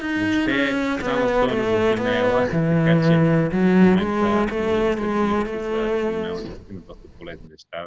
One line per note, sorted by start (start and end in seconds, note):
0.00 0.49 D#4
0.49 0.99 C#4
1.00 1.49 B3
1.49 1.97 A3
1.97 2.47 B3
2.51 3.50 E3
3.51 3.98 F#3
3.98 4.48 G#3
4.50 4.97 A3
4.97 5.45 G#3
5.45 6.45 A3